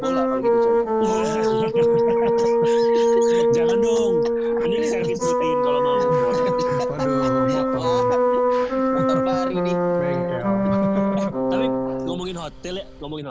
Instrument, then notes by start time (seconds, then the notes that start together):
bassoon
0.00 C4
0.42 A#3
0.84 A3
1.71 A#3
5.18 B3
6.96 C4
7.81 B3
8.68 C4
9.53 F3
10.43 G3
11.30 C3